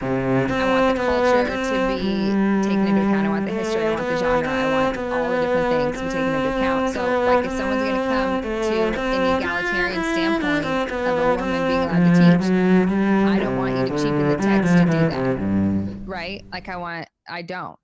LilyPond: \new Staff \with { instrumentName = "cello" } { \time 4/4 \tempo 4 = 121 c4 c'4 b4 c'4 | g2. a4 | b4 c'4 b2 | c'2 b4 c'4~ |
c'4 a4 c'4 f'4 | e'4 d'8 c'8 b4 c'4 | f4 fis4 g4 c4 | d4 g8 f8 e8 c8 g,4 | }